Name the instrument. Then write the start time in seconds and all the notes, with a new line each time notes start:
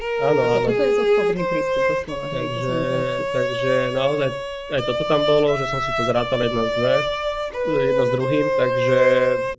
violin
0.00 A#4
0.68 G#4
1.36 C5
2.07 C#5
4.77 D5
5.47 E5
6.14 D5
7.53 B4
8.19 C5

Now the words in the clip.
Áno, áno. Toto je zodpovedný prístup doslova. Takže, hej, to takže naozaj aj toto tam bolo, že som si to zrátal jedna z dve, jedno s druhým, takže